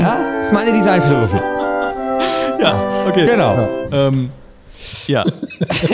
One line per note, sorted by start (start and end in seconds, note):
0.00 0.67 C#4
0.00 0.65 E4
0.00 0.31 A#4
0.00 0.64 G5
0.31 1.28 A4
0.64 1.26 D4
0.64 1.30 F4
0.64 1.29 F5
1.26 1.90 B3
1.26 1.94 D4
1.26 3.87 G4
1.26 1.60 G5
1.60 1.92 F5
1.94 2.58 C4
1.94 2.59 C4
1.94 2.58 E5
2.58 3.24 G3
2.58 3.24 B3
2.58 3.22 D5
3.24 3.89 C3
3.24 3.90 E4
3.24 3.90 C5